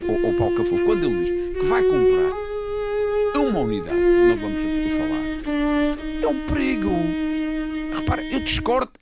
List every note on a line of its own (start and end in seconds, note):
0.02 1.54 F4
1.54 2.31 F#4
2.31 3.86 G#4
3.90 4.37 F4
4.37 5.40 D#4
5.45 5.97 D4
5.97 8.80 D#4